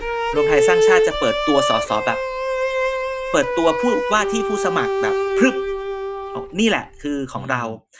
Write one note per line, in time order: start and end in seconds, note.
0.00 0.35 A#4
0.35 1.10 A4
1.10 1.86 D5
1.87 3.39 C5
3.40 4.16 B4
4.17 6.45 G4